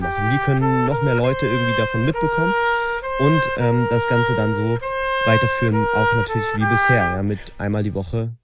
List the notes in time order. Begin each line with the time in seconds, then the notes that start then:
0.00 G4
0.60 A4
0.90 A#4
1.22 C5
2.13 A#4
3.02 C5
3.59 A#4
4.81 C5
5.72 A#4
6.28 A4
6.60 G4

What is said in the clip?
machen? Wie können noch mehr Leute irgendwie davon mitbekommen? Und ähm, das Ganze dann so weiterführen, auch natürlich wie bisher, ja, mit einmal die Woche